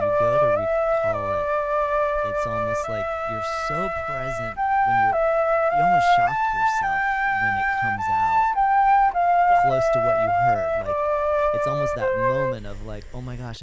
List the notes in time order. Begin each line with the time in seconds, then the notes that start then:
0.00 D5
0.56 E5
1.13 D5
2.83 E5
4.56 G5
5.12 E5
5.70 F5
6.26 A5
6.82 G5
7.97 A5
8.55 G5
9.13 F5
9.70 E5
10.26 F5
10.55 E5
10.84 D5
11.99 C5